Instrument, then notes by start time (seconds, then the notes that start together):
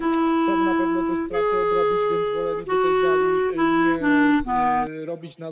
clarinet
0.00 E4
1.30 G#4
2.66 F#4
3.54 E4
3.99 D4
4.43 B3